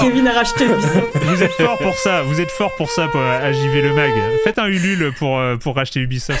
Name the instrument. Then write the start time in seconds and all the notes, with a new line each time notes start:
violin
0.03 A#4
1.11 C5
2.84 A#4
3.40 A4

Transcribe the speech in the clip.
Kevin a racheté Ubisoft. Vous êtes fort pour ça. Vous êtes fort pour ça pour, à JV le mag. Faites un Ulule pour euh, pour racheter Ubisoft.